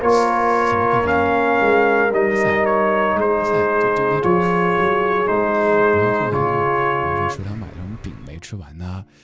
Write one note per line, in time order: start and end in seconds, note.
0.00 1.59 A#3
0.00 1.04 F4
0.00 3.16 A#4
0.00 1.07 C#5
1.04 2.09 C#4
1.04 2.12 F5
1.60 2.11 G#3
2.11 3.14 G3
2.11 4.21 D#4
2.11 2.65 D#5
2.65 3.18 C#5
3.14 4.19 G#3
3.14 7.39 G#4
3.14 4.23 C5
4.21 4.77 F3
4.21 5.26 F4
4.21 5.27 C#5
4.78 5.29 F#3
5.26 6.31 G#3
5.26 6.31 D#4
5.26 6.32 C5
6.31 7.36 C#3
6.31 7.36 F4
6.31 7.38 C#5